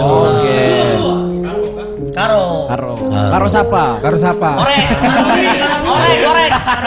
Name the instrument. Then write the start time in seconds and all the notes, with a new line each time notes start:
tuba
0.01 G#3
1.00 F3
1.50 G#3
1.98 C#3
2.49 C#4
2.99 C4
3.51 A#3
4.00 G#3
4.50 C#4
4.99 C4
5.51 C#4
6.02 A#3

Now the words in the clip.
Oke. Karo. Karo. Karo. Karo siapa? Harus apa? Orek. Orek, orek.